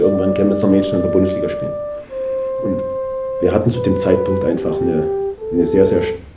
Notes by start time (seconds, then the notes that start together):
0.00 D5
2.08 C5
3.72 B4
4.52 G4
5.38 A4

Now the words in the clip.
irgendwann Chemnitzer Mädchen in der Bundesliga spielen. Und wir hatten zu dem Zeitpunkt einfach eine, eine sehr, sehr